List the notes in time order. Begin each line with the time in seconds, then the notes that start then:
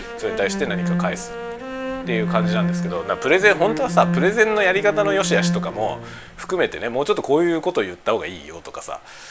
0.00 A#3
0.20 A3
0.43 G3
0.66 F3
1.15 A#3
1.60 C4
2.04 F3
2.96 A#3
3.40 D#3
3.86 F3
4.32 A#3
4.75 D#3
5.20 F3
5.69 A#2